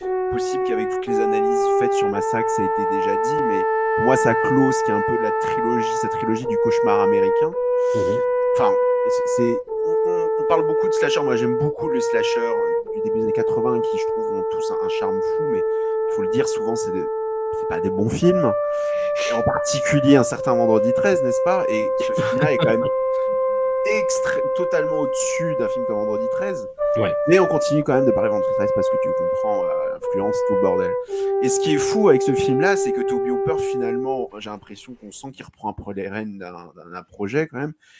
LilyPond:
\new Staff \with { instrumentName = "horn" } { \time 4/4 \tempo 4 = 56 fis'4 g'4 a'2~ | a'2 ais'4 b'4~ | b'4 a'2 ais'4 | a'1~ |
a'4 d''2 c''4~ | c''1~ | c''4 d''4 c''2 | b'4 g'2. | }